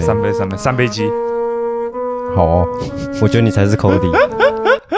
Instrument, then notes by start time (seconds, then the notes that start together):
bassoon
0.00 A#3
0.48 G#3
0.96 A#3
1.91 B3
2.86 C#4
3.83 B3
4.28 A3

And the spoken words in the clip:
三杯三杯三杯鸡好哦。我觉得你才是 Cody。